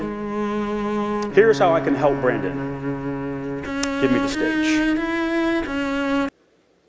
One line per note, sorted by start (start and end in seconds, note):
0.00 1.30 G#3
1.30 3.63 C#3
3.65 4.32 C#4
4.33 4.96 D#4
4.96 5.63 E4
5.66 6.29 C#4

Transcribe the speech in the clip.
Here's how I can help Brandon. Give me the stage.